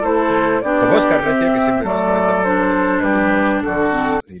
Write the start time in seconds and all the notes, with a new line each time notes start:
0.00 A3 E4 A4 C5
0.61 B3 D4 G4 D5
1.23 C4 E5
1.83 F#3 A3 A4 D5
2.44 D4 C5
3.00 G3 G4 B4
3.62 D3 F#4 A4
3.90 C4